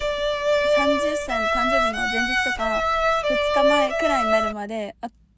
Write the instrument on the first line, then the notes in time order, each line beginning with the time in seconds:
violin
0.00 D5
1.29 E5
1.93 F#5
2.59 E5
3.23 D5
3.90 E5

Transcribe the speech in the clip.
30歳の誕生日の前日とか、2日前くらいになるまで、あ、